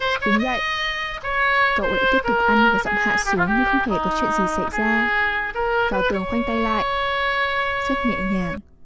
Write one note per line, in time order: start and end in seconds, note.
0.00 0.17 C5
0.21 0.38 C#5
0.38 1.20 D#5
1.23 1.82 C#5
1.82 2.22 C5
2.24 2.84 A#4
2.84 3.25 G#4
3.25 3.35 G4
3.37 3.46 F4
3.46 3.87 G4
3.89 4.70 D#4
4.71 5.53 G#4
5.54 5.91 A#4
5.91 6.12 B4
6.13 8.58 C#5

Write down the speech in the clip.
đứng dậy. Cậu lại tiếp tục ăn và giọng hạ xuống như không hề có chuyện gì xảy ra. Vào tường khoanh tay lại. Rất nhẹ nhàng,